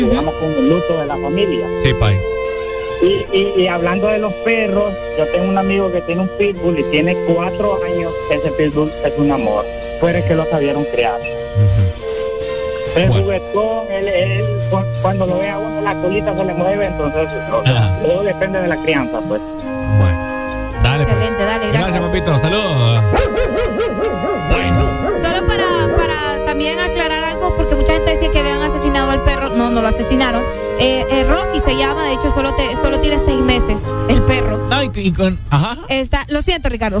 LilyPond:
<<
  \new Staff \with { instrumentName = "violin" } { \time 4/4 \tempo 4 = 55 d''4 c''2 d''4~ | d''2 c''2 | d''2. c''4 | d''2 g''2~ |
g''2 gis''4 g''4 | gis''4 dis''4 f''4 cis''4 | dis''4 c''4 cis''4 dis''8 cis''8 | c''4 ais'2 gis'4 | }
  \new Staff \with { instrumentName = "viola" } { \time 4/4 ais'4 a'4 c''4 ais'4~ | ais'2 a'4 c''4 | ais'2. c''4 | ais'1~ |
ais'2 c''4 cis''4 | c''2 cis''4 f'4 | ais'4 gis'2 ais'4~ | ais'8 gis'4. g'4 dis'4 | }
  \new Staff \with { instrumentName = "trombone" } { \time 4/4 f'1~ | f'1~ | f'1~ | f'2 dis'2~ |
dis'2. ais'4 | dis'4 gis'2 ais'4 | dis'2 f'4 dis'4~ | dis'8 f'16 fis'16 f'4 dis'8 cis'8 c'4 | }
  \new Staff \with { instrumentName = "tuba" } { \time 4/4 ais4 f4 a4 ais4~ | ais2 f4 a4 | ais2. a4 | ais4 ais,4 dis2~ |
dis4 dis'4 c'4 ais4 | gis2 cis'8 c'8 ais8 gis8 | g4 gis4 f4 g4 | gis4 cis4 dis4 gis,4 | }
>>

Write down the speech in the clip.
digamos con el luto de la familia. Sí, Pai. Y, y, y hablando de los perros, yo tengo un amigo que tiene un pitbull y tiene cuatro años. Ese pitbull es un amor. Fue que lo sabieron crear. Es juguetón, él, él cu- cuando lo ve a uno la colita se le mueve, entonces o sea, Ajá. todo depende de la crianza, pues. Dale, pues. Excelente, dale, gracias. Gracias, papito. Saludos. Bueno. Solo para, para también aclarar algo, porque mucha gente decía que habían asesinado al perro. No, no lo asesinaron. Eh, eh, Rocky se llama, de hecho, solo, te- solo tiene seis meses el perro. No, y, y con. Ajá. Está, lo siento, Ricardo.